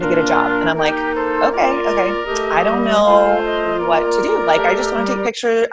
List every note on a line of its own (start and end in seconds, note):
0.00 0.73 A#2
0.00 0.75 D4
0.00 0.74 F4
0.00 1.14 A#4
0.73 2.25 A#3
0.73 1.51 D#4
0.73 1.15 G4
1.15 1.52 A4
1.15 1.52 C5
1.52 2.25 F4
1.52 3.04 A#4
1.52 2.25 D5
2.25 2.66 A3
2.25 3.00 G4
2.25 3.01 D#5
2.68 3.03 G3
3.03 3.78 A3
3.03 4.53 F4
3.03 3.81 C5
3.03 3.41 F5
3.44 3.78 D#5
3.78 4.54 A#3
3.78 5.27 A#4
3.78 5.27 D5
4.53 4.93 A3
4.53 5.27 G4
4.95 5.27 G3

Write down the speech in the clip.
to get a job. And I'm like, okay, okay, I don't know what to do. Like, I just want to take pictures